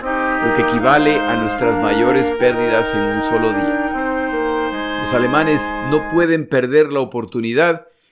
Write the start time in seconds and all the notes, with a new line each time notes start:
0.00 C4 D#4 G4 D#5
0.40 A#3
0.78 G#3 C5 F5
1.57 A#3 D4 A#4
2.37 D#3 D#4 G5
3.14 D#4
3.51 D4
3.93 C4 C5
4.31 A#3
4.71 G#3 G#5